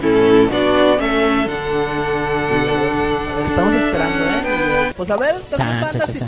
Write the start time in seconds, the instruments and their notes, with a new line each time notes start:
0.00 cello A2, viola C#4, violin E4 A4
0.50 cello B3, viola D4, violin F#4 D5
0.97 cello A3, viola C#4, violin A4 E5
1.46 cello D3, viola D4, violin F#5
3.48 cello D4
3.71 violin E5
3.94 cello C#4, violin F#5
4.42 cello B3, violin B4 G5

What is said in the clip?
GameStop. Sí, a ver. A ver, estamos esperando, ¿eh? Y, eh, pues a ver, también Chan, banda, chan, si chan.